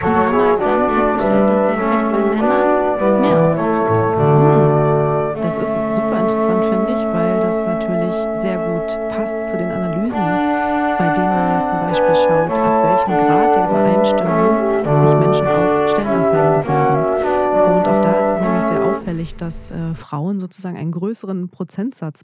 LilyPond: <<
  \new Staff \with { instrumentName = "flute" } { \time 4/4 \tempo 4 = 101 cis''4 d''4 e''2 | d''2 cis''4 d''4~ | d''4 e''2.~ | e''1~ |
e''4 fis''2. | gis''4 a''4 fis''4 e''4~ | e''4 d''2 e''4 | fis''8 e''8 d''4 e''2 | }
  \new Staff \with { instrumentName = "horn" } { \time 4/4 a'8 gis'8 fis'4 b'4 a'8 g'8 | fis'4 e'2 fis'4~ | fis'4 a'2.~ | a'1~ |
a'1 | b'4 cis''4 a'4 b'4 | a'8 g'8 fis'4 a'4 g'4 | fis'2 b'4 a'8 g'8 | }
  \new Staff \with { instrumentName = "trombone" } { \time 4/4 fis'8 e'8 d'2 cis'4 | d'4 b4 a2~ | a4 cis'2.~ | cis'1~ |
cis'4 d'2.~ | d'4 e'4 d'2 | cis'4 a4 fis'4 e'8 d'8 | cis'4 d'2 cis'4 | }
  \new Staff \with { instrumentName = "double bass" } { \time 4/4 fis4 b8 a8 g4 a4 | b4 g8 e8 a8 a,8 d4~ | d4 a2.~ | a1~ |
a4 d'2 c'4 | b4 a4 d'4 g4 | a4 d4 d'4 cis'8 b8 | ais4 b8 fis8 g4 a4 | }
>>